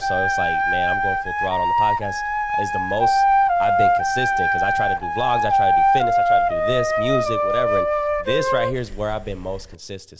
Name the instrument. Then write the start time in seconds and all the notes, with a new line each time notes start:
flute
0.00 G5
1.23 G#5
1.49 A#5
2.00 G#5
3.00 G5
3.48 F5
3.98 G5
5.01 G#5
5.50 G5
5.99 F5
6.49 D#5
7.24 D5
8.25 C5